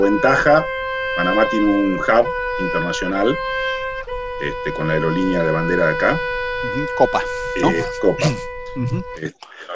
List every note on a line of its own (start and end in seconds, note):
0.00 0.44 B4
0.44 2.23 C5
2.23 3.12 B4
3.13 4.03 C5
4.07 9.19 B4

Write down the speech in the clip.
ventaja, Panamá tiene un hub internacional este, con la aerolínea de bandera de acá. Copa. ¿no? eh, Copa. Ujú. No